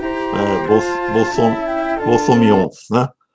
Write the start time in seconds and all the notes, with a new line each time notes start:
0.00 E4 G4 C5 A#5
0.67 F4 A5
1.34 C#4 E4 E5
1.66 G5
1.96 D4 F4 A4 A5
2.32 C4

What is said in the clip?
é, bolson, bolsomions, né?